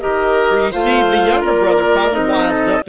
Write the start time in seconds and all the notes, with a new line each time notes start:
0.00 D#3 G4 A#4 D#5
0.71 A3 F4 C5 F5
1.40 A#3 A#4 D5
2.10 C4 D#4 D#5
2.48 A4